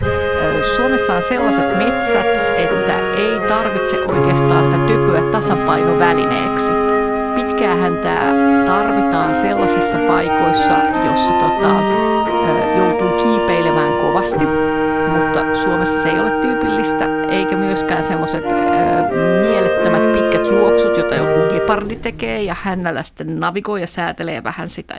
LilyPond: <<
  \new Staff \with { instrumentName = "flute" } { \time 4/4 \tempo 4 = 88 dis''2 f''2 | dis''2 cis''2 | dis''1 | f''2. g''4 |
a''4 ais''4. a''8 ais''4~ | ais''4 g''2.~ | g''2. f''4 | dis''2 d''4 dis''4 | }
  \new Staff \with { instrumentName = "clarinet" } { \time 4/4 c''2 cis''2~ | cis''4 c''4 gis'2~ | gis'1~ | gis'2 ais'2 |
dis''2. d''4~ | d''4 ais'2.~ | ais'1 | c''2 ais'2 | }
  \new Staff \with { instrumentName = "clarinet" } { \time 4/4 gis'2. ais'4~ | ais'4 gis'8 fis'8 f'2 | c'1 | cis'4. dis'8 f'8 d'8 dis'4~ |
dis'8 f'8 g'4 f'8 dis'8 f'4~ | f'4 dis'2.~ | dis'2. f'4 | g'4 f'2 g'4 | }
  \new Staff \with { instrumentName = "double bass" } { \time 4/4 gis2 cis'8 c'8 ais8 gis8 | fis4 gis4 cis2 | gis1 | cis'4. c'8 d'8 ais8 dis'8 d'8 |
c'4 g8 a8 ais2~ | ais4 dis2.~ | dis2 dis'4 d'4 | c'8 ais8 a4 ais4 dis4 | }
>>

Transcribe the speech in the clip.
Suomessa on sellaiset metsät, että ei tarvitse oikeastaan sitä typyä tasapainovälineeksi. Pitkäähän tämä tarvitaan sellaisissa paikoissa, jossa tota, joutuu kiipeilemään kovasti, mutta Suomessa se ei ole tyypillistä, eikä myöskään semmoiset mielettömät pitkät juoksut, joita joku gepardi tekee ja hänellä sitten navigoi ja säätelee vähän sitä